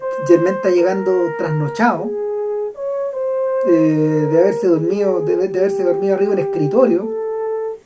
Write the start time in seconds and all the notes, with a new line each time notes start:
0.00 C5
0.77 A#4
1.95 G#4
2.74 C#5
3.12 C5
3.90 A#4
4.69 G#4
5.45 G4
7.00 A4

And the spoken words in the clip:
Germain está llegando trasnochado de haberse dormido, de, haberse dormido arriba en escritorio